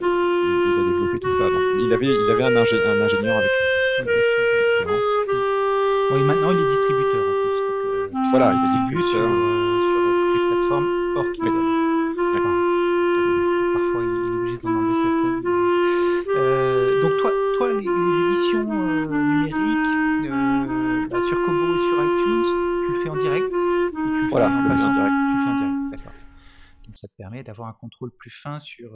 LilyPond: \new Staff \with { instrumentName = "clarinet" } { \time 4/4 \tempo 4 = 74 f'4. fis'4 gis'8 ais'4 | c''4 ais'4 gis'8 g'4.~ | g'2 c'4 f'4~ | f'2 e'4 f'4~ |
f'2 e'4 f'4 | g'2 f'4 dis'8 d'8 | dis'4 cis'8 dis'8 f'2~ | f'8 fis'8 f'8 dis'8 cis'2 | }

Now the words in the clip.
il, a développé tout ça. Donc il avait, il avait un, un ingénieur avec lui, donc c'est différent. Bon, et maintenant il est distributeur en plus, donc voilà, il, distribue sur, sur toutes les plateformes hors Kindle. Tout à fait. Parfois, il est obligé d'en enlever certaines. Mais... donc, toi, toi les, les éditions numériques, euh, bah, sur Kobo et sur iTunes, tu le fais en direct ou tu le fais en passant direct. Tu le fais en direct, d'accord. Donc ça te permet d'avoir un contrôle plus fin sur.